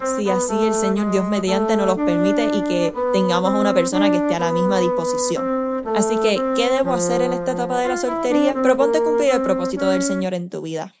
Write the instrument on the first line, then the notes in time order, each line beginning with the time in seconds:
bassoon
0.00 C4
0.25 B3
0.47 A3
0.94 G#3
1.46 A3
1.95 D4
2.94 B3
3.42 C4
3.91 D4
4.37 B3
5.34 C4
5.84 A3
6.33 C4
6.83 F3
7.83 F4
8.05 E4
8.29 D4
8.53 C4
8.78 A#3
9.25 C4
9.75 C#4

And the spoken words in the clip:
Si así el Señor Dios mediante nos los permite y que tengamos a una persona que esté a la misma disposición. Así que, ¿qué debo hacer en esta etapa de la soltería? Proponte cumplir el propósito del Señor en tu vida.